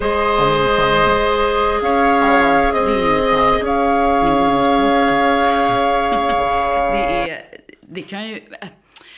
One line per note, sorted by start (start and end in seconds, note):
0.00 1.81 G#3
0.00 7.27 G#4
0.00 1.80 C5
0.00 1.82 D#5
1.81 2.72 C#4
1.81 2.74 C#5
1.81 2.72 F5
2.72 3.60 C4
2.72 3.62 D#5
2.72 3.64 D#5
3.60 6.33 C#4
3.60 7.27 C#5
3.66 7.27 F5
6.37 7.27 C#3